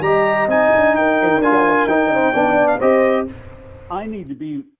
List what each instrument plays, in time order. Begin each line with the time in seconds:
0.00 tuba G3, trombone G4, horn D#5, trumpet A#5
0.47 tuba C4, trombone D#4, trumpet G#5
0.76 tuba D4
0.94 tuba D#4, horn A#4, trumpet G5
1.39 tuba D4, trombone F4, trumpet G#5
1.85 tuba D#4, trombone D#4, trumpet G5
2.12 horn C5
2.33 tuba B3, trombone D4, horn D5
2.67 trumpet F5
2.78 tuba C4, trombone G4, horn C5, trumpet D#5